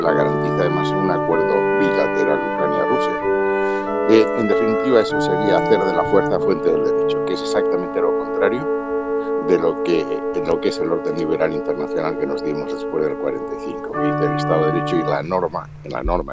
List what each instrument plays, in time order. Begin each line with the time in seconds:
0.00 tuba D3, trombone A3, horn F#4
0.06 trumpet D5
0.69 trombone D4
1.29 tuba G3, horn G4, trumpet B4
2.57 tuba F#3, horn A4, trumpet D5
3.20 tuba G3, horn G4, trumpet B4
3.82 tuba G#3, horn B4, trumpet E5
4.46 tuba A3, trombone C#4, horn A4
5.07 tuba D3, trombone D4, trumpet F#5
5.43 tuba E3
5.69 tuba F#3
6.04 tuba D3
6.33 tuba A3, trombone C#4, trumpet E5
13.92 tuba D3, trombone F#4, trumpet D5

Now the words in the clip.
la garantiza además en un acuerdo bilateral Ucrania-Rusia. Eh, en definitiva, eso sería hacer de la fuerza fuente del derecho, que es exactamente lo contrario de lo que, lo que es el orden liberal internacional que nos dimos después del 45, que dice el Estado de Derecho y la norma, la norma,